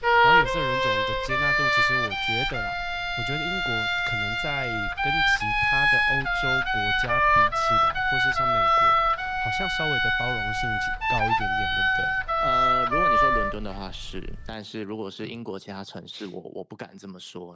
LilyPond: \new Staff \with { instrumentName = "oboe" } { \time 4/4 \tempo 4 = 142 ais'4 c''2 d''4~ | d''4 g''4 f''2~ | f''2.~ f''8. g''16~ | g''8. gis''2 f''4 fis''16~ |
fis''8. d''4 e''4 fis''4 e''16~ | e''4.~ e''16 fis''2~ fis''16~ | fis''2 a''8 g''16 a''16 fis''4~ | fis''4 e''4. d''4. | }